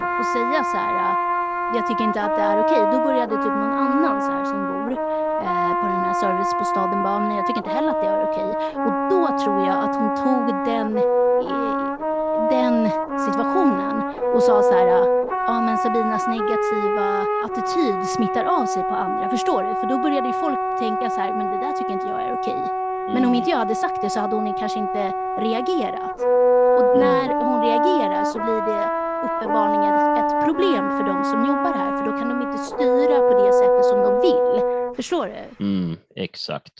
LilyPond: \new Staff \with { instrumentName = "trombone" } { \time 4/4 \tempo 4 = 55 f'2 dis'4 cis'4~ | cis'8 dis'8 f'2 dis'4 | cis'2 b8 cis'8 dis'4 | cis'4 b4 fis'4 gis'4 |
fis'1~ | fis'1 | b4 d'4 e'4 d'4 | cis'2 b2 | }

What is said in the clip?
att säga så här, jag tycker inte att det är okej. Då började typ någon annan så här, som bor eh, på den här servicebostaden bara, nej jag tycker inte heller att det är okej. Och då tror jag att hon tog den, eh, den situationen och sa så här, ja men Sabinas negativa attityd smittar av sig på andra, förstår du? För då började ju folk tänka så här, men det där tycker inte jag är okej. Men mm. om inte jag hade sagt det så hade hon kanske inte reagerat. Och mm. när hon reagerar så blir det uppenbarligen ett problem för de som jobbar här, för då kan de inte styra på det sättet som de vill. Förstår du? Mm, exakt.